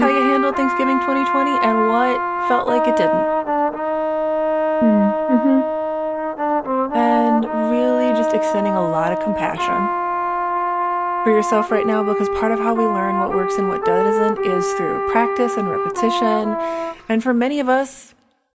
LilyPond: \new Staff \with { instrumentName = "trombone" } { \time 4/4 \tempo 4 = 113 g'4 f'2.~ | f'4 dis'4. d'8 dis'4~ | dis'1 | d'8 c'8 d'4 dis'2~ |
dis'2 f'2~ | f'2 g'2 | f'4 g'4 a'4 g'4~ | g'2 f'4 e'4 | }